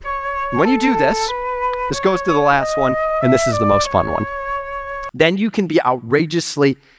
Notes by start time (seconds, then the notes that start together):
0.03 C#5
0.64 A4
1.27 B4
1.91 C#5
2.58 D#5
3.20 E5
3.52 D5
3.84 C#5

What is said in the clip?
When you do this, this goes to the last one and this is the most fun one. Then you can be outrageously